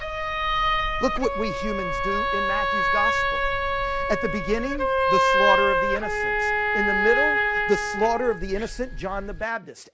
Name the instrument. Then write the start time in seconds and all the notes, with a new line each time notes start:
oboe
0.00 D#5
1.21 C#5
4.78 C5
6.01 G#4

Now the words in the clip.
Look what we humans do in Matthew's gospel. At the beginning, the slaughter of the innocents. In the middle, the slaughter of the innocent John the Baptist.